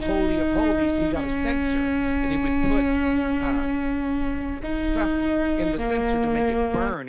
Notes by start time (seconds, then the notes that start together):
0.00 D#4
1.14 C#4
4.63 D#4
5.77 A#3